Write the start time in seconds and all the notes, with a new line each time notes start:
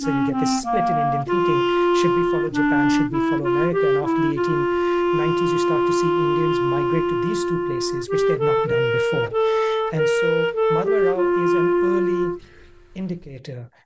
0.00 C#4
0.30 C4
0.62 A#3
1.26 F4
2.51 D4
3.10 E4
3.41 F4
3.71 G4
4.02 E4
4.34 F4
8.07 G4
8.38 A4
8.67 A#4
9.31 A4
9.94 A#4
10.54 A4
10.84 G4
11.15 F4